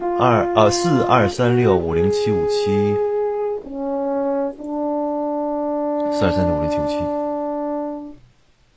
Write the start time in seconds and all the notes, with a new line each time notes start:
0.00 F4
1.37 F#4
1.79 G#4
3.64 C#4
4.57 D4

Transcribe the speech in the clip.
二啊四二三六五零七五七，四二三六五零七五七。